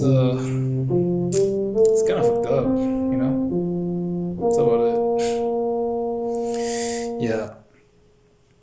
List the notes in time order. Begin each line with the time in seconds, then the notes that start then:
0.00 C3
0.89 F3
1.32 G3
1.74 A3
2.18 A#3
2.63 C4
3.49 F3
4.40 A#3